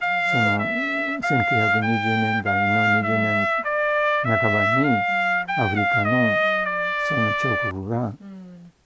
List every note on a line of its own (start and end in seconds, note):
0.00 0.59 F5
0.59 1.19 E5
1.22 1.82 F5
1.82 2.42 G5
2.45 3.02 F5
3.02 3.63 E5
3.64 4.24 D5
4.24 4.83 E5
4.83 5.44 F5
5.47 5.75 G5
5.75 6.04 F5
6.04 6.65 D#5
6.65 7.71 D5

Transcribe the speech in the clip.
その 1920年代の20年 半ばにアフリカのその彫刻が